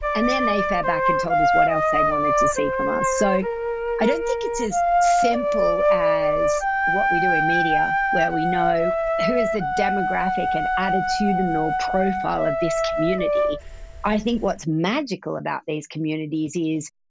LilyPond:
\new Staff \with { instrumentName = "flute" } { \time 4/4 \tempo 4 = 141 d''2 c''4 f''4 | dis''4 d''4 c''2 | ais'2. f''4~ | f''8 d''2. g''8~ |
g''2.~ g''8 fis''8~ | fis''8 e''2 fis''4.~ | fis''1~ | fis''4 e''2 d''4 | }